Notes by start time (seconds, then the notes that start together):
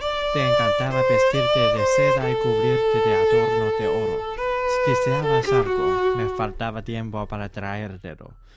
0.00 D5
0.91 C5
1.33 D5
1.76 C5
2.21 A4
4.37 B4
5.22 A4
5.45 G4
5.66 F#4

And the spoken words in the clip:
Te encantaba vestirte de seda y cubrirte de adornos de oro. Si deseabas algo, me faltaba tiempo para traértelo,